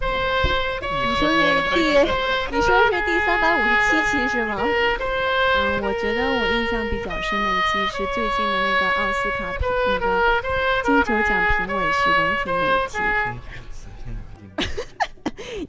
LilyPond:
\new Staff \with { instrumentName = "oboe" } { \time 4/4 \tempo 4 = 144 c''2 cis''2~ | cis''4 c''4 ais'4 gis'4~ | gis'2. ais'4 | c''2 ais'2~ |
ais'4 dis''2 cis''4~ | cis''2. b'4 | ais'4 c''4 ais'8 gis'4. | cis''2 c''4 gis'4 | }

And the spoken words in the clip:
你你说是第，你说是第三百五十七期是吗？嗯，我觉得我印象比较深的一期是最近的那个奥斯卡评那个金球奖评委许文婷那一期，声音好有磁性啊，今天。